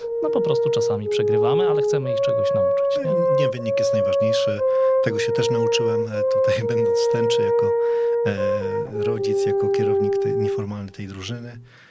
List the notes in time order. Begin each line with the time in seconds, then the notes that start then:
0.00 A#4
1.01 G#4
2.02 C#5
3.03 C5
3.56 C#5
4.57 C5
5.07 A#4
6.11 C5
6.60 A#4
8.36 C5
8.61 A#4
8.92 G#4
9.16 G4